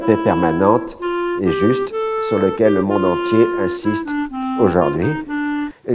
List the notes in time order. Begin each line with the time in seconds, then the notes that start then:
0.00 E4
0.99 F4
1.43 G4
1.89 A4
2.61 G4
2.87 F4
3.81 E4
4.04 D4
4.29 C4
4.78 F4
4.98 D#4
5.26 D4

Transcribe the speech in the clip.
paix permanente et juste sur laquelle le monde entier insiste aujourd'hui. Il